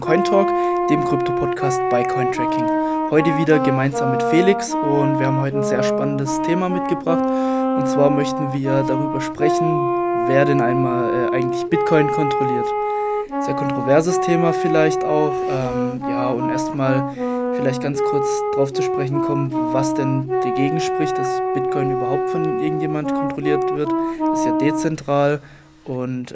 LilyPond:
\new Staff \with { instrumentName = "saxophone" } { \time 4/4 \tempo 4 = 77 f'2 fis'4 dis'4 | cis'8 c'8 ais4 dis'4 gis4 | dis'8 cis'8 c'2 dis'4 | f'2. gis'4~ |
gis'4 cis'4 fis'2 | b8 cis'8 dis'8 cis'8 b4 gis'4 | fis'8 e'8 dis'4 fis'2~ | fis'4. cis'8 fis'8 e'8 dis'4 | }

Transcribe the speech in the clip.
Cointalk, dem Krypto-Podcast bei Cointracking. Heute wieder gemeinsam mit Felix und wir haben heute ein sehr spannendes Thema mitgebracht. Und zwar möchten wir darüber sprechen, wer denn einmal äh, eigentlich Bitcoin kontrolliert. Sehr kontroverses Thema vielleicht auch. Ähm, ja, und erstmal vielleicht ganz kurz darauf zu sprechen kommen, was denn dagegen spricht, dass Bitcoin überhaupt von irgendjemand kontrolliert wird. Ist ja dezentral und